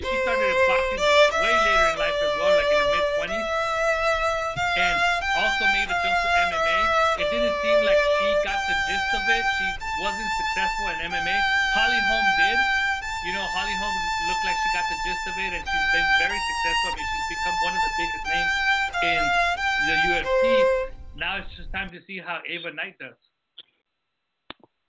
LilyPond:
\new Staff \with { instrumentName = "violin" } { \time 4/4 \tempo 4 = 92 c''4. d''8 e''4 d''4~ | d''4 e''2 f''4 | g''4 f''4 e''4 d''4~ | d''4 g''2 a''4~ |
a''4 g''2. | a''1 | g''4 ais''4 a''2 | g''4 f''4 g''4 c''4 | }